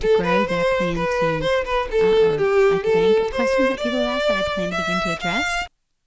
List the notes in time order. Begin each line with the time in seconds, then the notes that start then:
0.02 A4
0.23 B4
0.47 C5
0.95 B4
1.40 C5
1.64 B4
1.91 A4
2.38 G4
2.83 A4
3.32 C5
3.77 D5
4.71 E5
5.20 F5